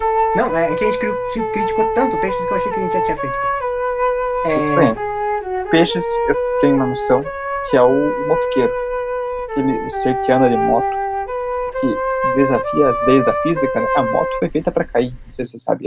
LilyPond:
\new Staff \with { instrumentName = "flute" } { \time 4/4 \tempo 4 = 133 a'4 b'2 a'4~ | a'4 b'4 a'4 cis''4 | b'2 cis''4 gis'4 | fis'8 gis'8 ais'4 b'4 gis'4 |
cis''4 b'2.~ | b'4 a'4 g'2~ | g'4 b'4 c''2 | d''2 c''2 | }